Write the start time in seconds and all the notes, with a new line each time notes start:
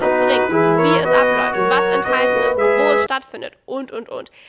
0.00 B3 D#4 F#4 B4
0.48 E3 E4 G#4
0.76 A#4 C#5
1.01 B3 F#4 B4 D#5
1.53 F#3 A#4 C#5
2.03 B3 B4 D#5
2.35 A#3
2.55 G#3 G#4 E5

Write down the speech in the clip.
es bringt, wie es abläuft, was enthalten ist, wo es stattfindet und, und, und.